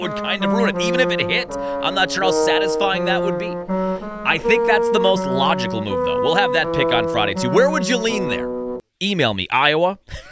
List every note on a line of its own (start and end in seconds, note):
0.00 0.37 G#3
0.39 0.72 G3
0.72 1.45 F3
1.47 2.20 C#3
2.20 2.92 D#3
2.92 3.65 F3
3.67 4.00 F#3
4.00 4.36 G#3
4.42 5.13 A#3
5.13 5.86 F#3
5.86 6.60 B3
6.61 7.34 E3
7.34 8.05 F#3
8.05 8.78 B2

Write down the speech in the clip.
would kind of ruin it. Even if it hit, I'm not sure how satisfying that would be. I think that's the most logical move, though. We'll have that pick on Friday, too. Where would you lean there? Email me, Iowa.